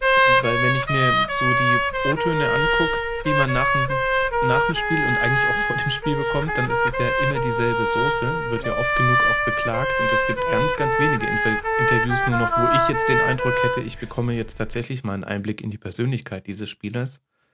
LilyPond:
\new Staff \with { instrumentName = "oboe" } { \time 4/4 \tempo 4 = 139 c''4 cis''4 dis''4 cis''4~ | cis''8 c''8 ais'2~ ais'8 c''8 | cis''4 c''4 ais'4 gis'4~ | gis'2 ais'4 gis'8 ais'8 |
c''4 ais'2. | d''2~ d''8 c''4. | b'4 a'4 gis'4 a'4 | g'8 f'8 e'4 a'4 b'4 | }